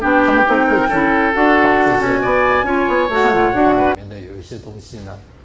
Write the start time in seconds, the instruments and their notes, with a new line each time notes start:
0.00 bassoon B3, clarinet D4, oboe G4, flute G5
0.45 bassoon C4, clarinet D#4
0.67 oboe A#4
0.88 bassoon C#4, clarinet E4, oboe A4
1.33 bassoon D4, clarinet F#4, flute F#5
1.99 bassoon C#4, flute G#5
2.22 bassoon B3, oboe D5
2.63 bassoon C#4, clarinet F4, oboe C#5
2.88 bassoon B3
3.08 bassoon A3, clarinet F#4, flute F#5
3.31 clarinet F4
3.53 bassoon D4, clarinet F#4
3.77 oboe B4